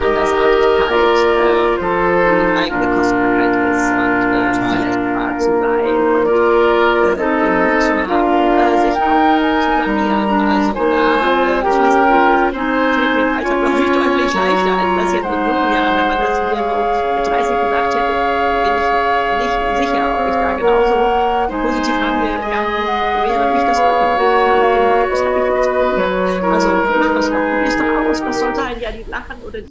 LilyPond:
<<
  \new Staff \with { instrumentName = "flute" } { \time 4/4 \tempo 4 = 67 dis''4 d''4 c''4 ais'4~ | ais'2~ ais'8 c''8 d''4 | dis''4 f''4 g''8 gis''8 ais''4 | gis''4 g''4 gis''2 |
ais''4 fis''4. f''4.~ | f''2. fis''4 | gis''4. fis''8 f''4 fis''8 f''8 | dis''4 cis''4 b'4 ais'4 | }
  \new Staff \with { instrumentName = "oboe" } { \time 4/4 ais'2 a'4 f'4~ | f'2. ais'4 | a'4 ais'2. | c''4 ais'4 c''4 cis''4~ |
cis''4 c''4. cis''4.~ | cis''1 | c''4 dis''4 cis''2~ | cis''8 b'4 ais'4 gis'4 g'8 | }
  \new Staff \with { instrumentName = "clarinet" } { \time 4/4 g'4 f'4. dis'8 d'4~ | d'2~ d'8 dis'8 f'4 | dis'4 f'4 dis'4. d'8 | dis'8 f'8 g'8 f'8 dis'4 f'4 |
fis'8 f'8 dis'4 gis'2~ | gis'2. ais'4 | dis'4 gis'2 fis'4~ | fis'4. e'8 dis'2 | }
  \new Staff \with { instrumentName = "bassoon" } { \time 4/4 dis4 ais4 f4 ais,4~ | ais,2 ais2 | c'4 d'4 dis'4 g4 | ais8 c'8 cis'4 c'4 cis'4 |
fis4 gis2 cis4~ | cis2 cis'8 c'8 ais4 | gis2 cis'8 b8 ais4 | b4 fis4 gis4 dis4 | }
>>